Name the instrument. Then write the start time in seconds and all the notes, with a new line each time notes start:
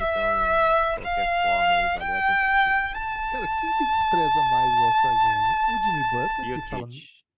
violin
0.00 E5
1.03 F5
1.99 G5
2.94 A5